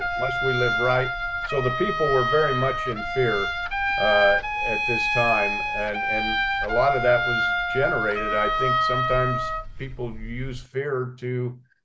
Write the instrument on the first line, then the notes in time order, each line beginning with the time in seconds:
oboe
0.00 F5
1.48 D#5
2.95 F5
3.70 G5
4.42 G#5
5.93 G5
6.68 F5
8.14 D#5